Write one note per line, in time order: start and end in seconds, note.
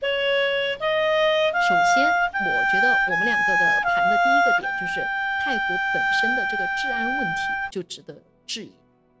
0.01 0.78 C#5
0.79 1.52 D#5
1.52 2.29 F5
2.33 3.09 G5
3.09 3.84 G#5
3.84 4.60 F5
4.62 7.69 G5